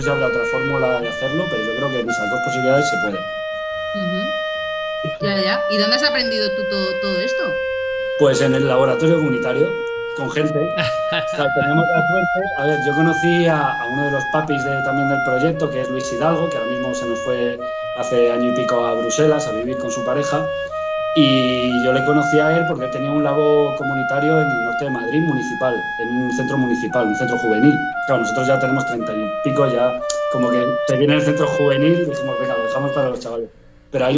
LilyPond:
\new Staff \with { instrumentName = "clarinet" } { \time 4/4 \tempo 4 = 58 ais'4 d''4 f''4 dis''4~ | dis''4 d''4 c''2 | ais'2 dis''4 f''4 | g''4 gis''4 f''4 cis''4~ |
cis''4 dis''2 cis''4 | dis''4 f''4 dis''4 f''4 | gis''2 fis''4 f''4 | dis''4 d''4 c''4 cis''4 | }